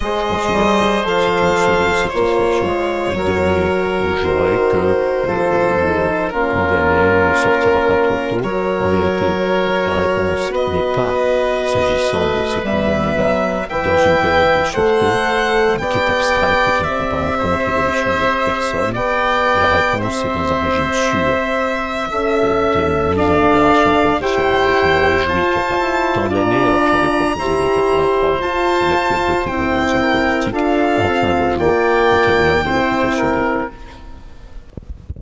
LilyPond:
<<
  \new Staff \with { instrumentName = "violin" } { \time 4/4 \tempo 4 = 57 dis''4 f''4 cis''2 | c''2 ais'2 | cis''2 dis''2 | e''4 g''4 fis''4 g''4 |
e''2 g''4 e''4~ | e''2 f''4 g''4 | a''4 ais''2 a''4 | g''4 f''4 g''2 | }
  \new Staff \with { instrumentName = "oboe" } { \time 4/4 c''2. ais'4~ | ais'4 a'4 f'2 | ais'2 b'2~ | b'4 e''4 c''4 d''4~ |
d''8 c''4. d''4 c''4~ | c''4 e''4 d''4 c''4~ | c''4 d''4 c''2~ | c''8 ais'8 a'4 d''4 c''8 ais'8 | }
  \new Staff \with { instrumentName = "horn" } { \time 4/4 gis'4 a'4 f'4 fis'4~ | fis'4 f'8 dis'8 cis'2 | fis'1 | b4 b'4 a'4 g'4~ |
g'1~ | g'4 a'2 g'4 | f'2 g'4 f'4 | e'4 f'2 e'4 | }
  \new Staff \with { instrumentName = "bassoon" } { \time 4/4 gis8 g8 f4 ais8 gis8 fis4 | dis4 f4 ais2 | fis2 b4. a8 | g8 fis8 e4 a4 b4 |
c'2 b4 c'4~ | c'4 cis'4 d'4 e'4 | f'8 e'8 d'4 e'4 f'4 | c'4 d'8 c'8 ais4 c'4 | }
>>